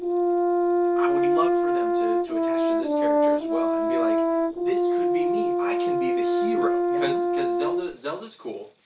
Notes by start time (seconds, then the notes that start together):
0.00 F4
2.26 E4
2.83 D4
3.39 E4
4.55 F4